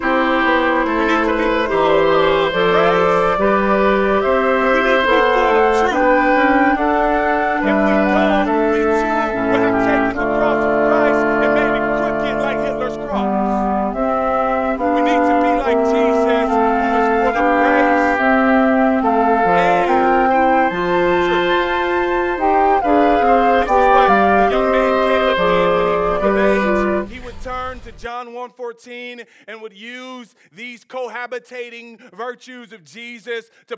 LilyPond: <<
  \new Staff \with { instrumentName = "flute" } { \time 4/4 \tempo 4 = 71 c''2. d''4~ | d''4 e''4 fis''4 g''4 | fis''4 e''8 fis''16 g''16 e''2 | d''1~ |
d''8 e''4 f''4 e''4 f''8~ | f''4. e''4 f''4 g''8~ | g''8 a''2 g''8 f''4 | g''8 f''8 dis''4 d''2 | }
  \new Staff \with { instrumentName = "oboe" } { \time 4/4 g'4 a'8 b'8 c''2 | b'4 c''2 b'4 | a'4 b'4 a'4. g'8 | f'2.~ f'8 g'8~ |
g'2.~ g'8 a'8~ | a'8 g'2 a'4 ais'8 | c''2. b'8 c''8 | d''4 c''2 b'4 | }
  \new Staff \with { instrumentName = "clarinet" } { \time 4/4 e'2 g'4 a'4 | g'2 a'4 d'4~ | d'2. cis'4 | a2.~ a8 b8~ |
b8 c'4 d'4 c'4.~ | c'8 d'4 c'4. f'4 | e'8 f'2 g'8 gis'4 | g'2 gis'4 g'8 f'8 | }
  \new Staff \with { instrumentName = "bassoon" } { \time 4/4 c'8 b8 a4 e4 f4 | g4 c'4 b8 a8 b8 cis'8 | d'4 g4 a4 a,4 | d2.~ d8 g8~ |
g8 c'4 b4 ais4 a8~ | a8 b4 c'4 a8 f8 c'8~ | c'8 f4 f'4 dis'8 d'8 c'8 | b8 g8 c'4 f4 g4 | }
>>